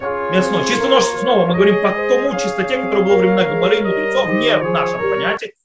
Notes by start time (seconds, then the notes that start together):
0.00 C#4 F4 G#4 C#5
0.36 C4
0.77 A#3 A#4
1.16 C#5
1.52 G#3 G#4 D#5
1.94 C5
2.28 C#4 C#5 F5
2.71 C4
3.08 A#3 A#4
3.47 G#3
3.84 G3 D#5
4.23 D#3 G4 C5
4.60 F3 G#4 C#5
4.98 G3 A#4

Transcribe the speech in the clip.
мясной, чистый нож, снова мы говорим по тому чистоте, которая была во времена Гоморы и мудрецов, не в нашем понятии.